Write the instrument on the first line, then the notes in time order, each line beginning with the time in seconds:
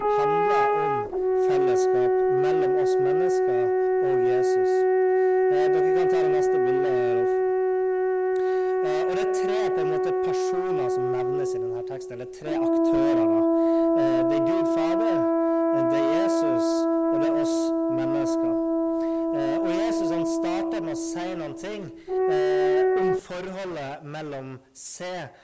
horn
0.00 G#4
1.12 F#4
12.45 E4
22.07 F#4